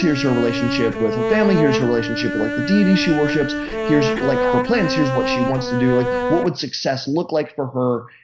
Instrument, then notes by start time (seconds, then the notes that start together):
cello
0.00 C#4
0.92 A3
1.81 D4
3.70 A3
4.19 B3
4.65 C4
5.55 B3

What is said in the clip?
Here's her relationship with her family. Here's her relationship with like the deity she worships. Here's like her plans. Here's what she wants to do. Like, what would success look like for her?